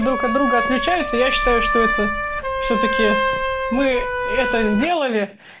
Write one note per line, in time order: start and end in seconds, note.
0.00 0.97 C#5
0.98 2.42 D5
2.42 3.88 C5
3.90 4.87 B4